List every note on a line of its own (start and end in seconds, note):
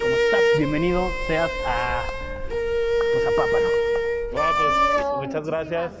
0.00 0.61 A#4
0.61 2.49 C5
2.50 4.36 A#4
4.36 4.99 D5